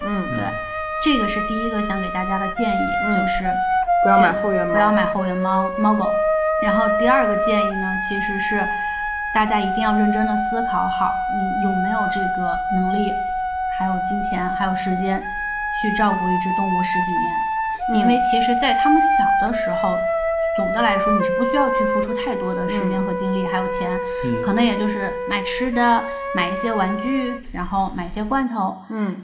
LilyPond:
\new Staff \with { instrumentName = "flute" } { \time 4/4 \tempo 4 = 70 dis''2. f''4 | fis''8 f''8 dis''4 cis''4 dis''4~ | dis''4 gis''2 fis''4~ | fis''1~ |
fis''4.~ fis''16 gis''4 a''4~ a''16~ | a''8. fis''4 g''4 e''4~ e''16~ | e''16 d''8 c''4 b'2~ b'16~ | b'2 cis''2 | }